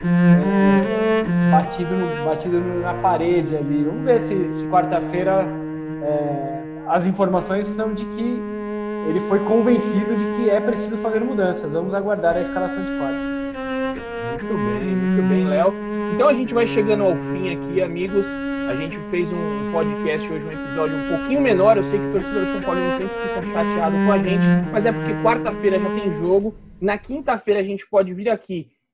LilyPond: \new Staff \with { instrumentName = "cello" } { \time 4/4 \tempo 4 = 73 f8 g8 a8 f8 ais4 ais,4 | dis1~ | dis4 gis2.~ | gis2. cis'4~ |
cis'8 c'8 ais8 gis8 fis4 gis4 | cis2 cis'4 gis4~ | gis4 cis'4 cis4 cis'8 c'8 | ais8 gis8 g8 f8 dis4 gis4 | }